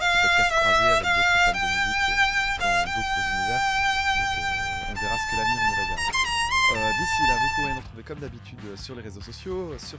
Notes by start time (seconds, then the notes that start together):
0.00 F5
0.50 E5
1.03 F5
1.53 G5
2.60 F5
2.86 G5
4.95 A5
5.96 A#5
6.12 C6
6.25 A#5
6.50 C6
6.75 A5